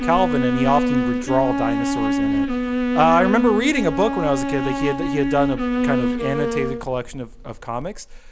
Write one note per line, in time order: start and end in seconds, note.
0.00 1.24 B3
1.26 2.48 C#4
2.48 3.71 B3
3.73 5.57 C#4
5.57 6.18 B3
6.18 6.80 A#3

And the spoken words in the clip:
Calvin, and he often would draw dinosaurs in it. Uh, I remember reading a book when I was a kid that he had he had done a kind of annotated collection of, of comics,